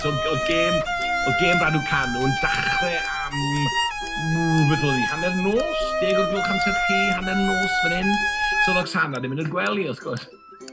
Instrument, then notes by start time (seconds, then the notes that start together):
violin
0.00 D#5
0.85 F5
1.66 G5
3.31 A#5
3.90 G#5
5.56 D#5
6.35 F5
7.21 F#5
8.01 G#5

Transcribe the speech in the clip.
so oedd gêm, oedd gêm Radw Canw yn dachrau am... Beth oedd hi, hanner nos, deg o'r glwch amser chi, hanner nos fan hyn. So oedd Oxana ddim mynd y gwely, wrth gwrs